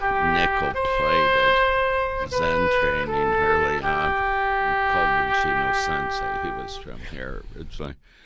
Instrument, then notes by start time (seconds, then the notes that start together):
oboe
0.00 G4
0.74 C5
2.31 B4
3.07 A4
3.81 G4